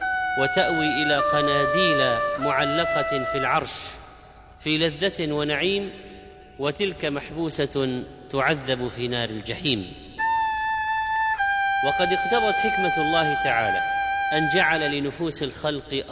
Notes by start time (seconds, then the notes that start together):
0.00 F#5
1.17 D5
2.40 E5
3.58 F#5
10.17 A5
11.37 G5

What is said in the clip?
وتأوي إلى قناديل معلقة في العرش. في لذة ونعيم وتلك محبوسة تعذب في نار الجحيم. وقد اقتضت حكمة الله تعالى أن جعل لنفوس الخلق